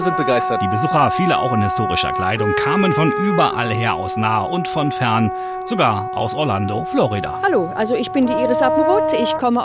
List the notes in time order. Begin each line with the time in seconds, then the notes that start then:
0.00 F#4
2.36 G#4
3.51 F#4
8.23 D#4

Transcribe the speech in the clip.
sind begeistert. Die Besucher, viele auch in historischer Kleidung, kamen von überall her aus nah und von fern, sogar aus Orlando, Florida. Hallo, also ich bin die Iris Appenroth. Ich komme